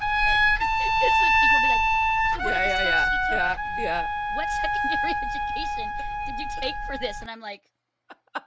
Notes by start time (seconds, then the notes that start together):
0.00 G#5
0.59 A5
2.38 F#5
3.56 G#5